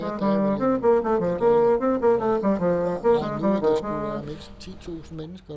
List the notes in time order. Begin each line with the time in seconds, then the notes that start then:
0.00 G#3
0.19 G3
0.58 C4
0.82 A#3
1.03 A3
1.19 F3
1.39 A#3
1.79 C4
2.01 A#3
2.18 A3
2.42 G3
2.59 F3
3.03 A#3
3.20 G#3
3.41 G3
3.60 D#3
3.81 G#3